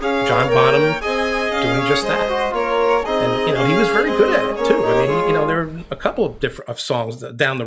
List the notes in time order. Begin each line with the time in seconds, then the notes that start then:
0.00 C#4 G#4 C#5 F5
0.28 B3
0.47 A#3 A#4 G5
1.01 C4 G#4 D#5 G#5
1.50 C#4 F5
1.77 C#5
2.01 G#3 C5 D#5
2.28 F#4
2.50 A#3 F4 C#5
2.58 A#4
3.05 C4 D#4 G#4 D#5
3.53 C#4 F5
4.05 G#3 C4 D#5
4.55 A#3 C#4 C#5
4.82 D#4 G4
5.06 G#3 F4 G#4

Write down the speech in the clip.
John Bonham doing just that. And you know he was very good at it too. I mean, he you know there are a couple of different of songs down the